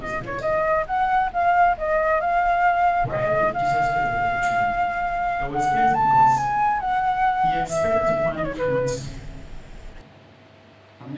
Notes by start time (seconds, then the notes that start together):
0.00 D#5
0.25 C#5
0.41 D#5
0.86 F#5
1.32 F5
1.77 D#5
2.20 F5
3.08 D#5
3.53 F5
5.51 F#5
5.94 A5
6.37 G#5
6.80 F#5
7.68 E5
8.35 D#5
8.44 C#5
8.57 B4